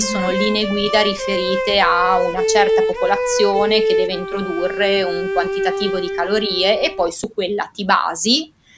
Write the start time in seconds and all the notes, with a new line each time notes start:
0.00 C5
0.60 D5
1.17 C5
1.78 B4
2.36 A4
2.94 B4
3.53 A4
4.11 G4